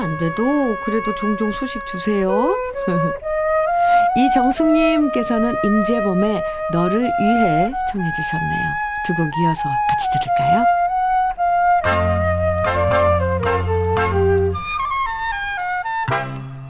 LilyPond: \new Staff \with { instrumentName = "flute" } { \time 4/4 \tempo 4 = 132 cis''1~ | cis''4 b'4 cis''4 dis''4 | f''4 fis''4 e''4 dis''4~ | dis''2.~ dis''8 f''8~ |
f''4 fis''8 gis''2~ gis''8~ | gis''8 ais''8 gis''4 fis''8 f''4. | fis''4 f''4 dis''2 | d''4 c''8 ais'8 a'4 g'4 | }